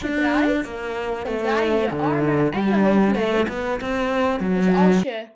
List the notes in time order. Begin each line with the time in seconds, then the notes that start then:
0.01 D4
0.64 A#3
1.26 A3
1.90 D3
2.53 G3
3.15 A3
3.48 B3
3.81 C4
4.40 F#3